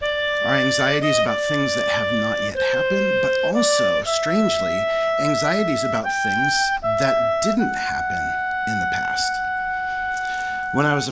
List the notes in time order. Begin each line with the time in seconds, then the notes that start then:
0.01 D5
1.01 D#5
1.26 D5
2.54 C5
3.53 D5
4.05 E5
6.03 G5
6.82 E5
7.56 F#5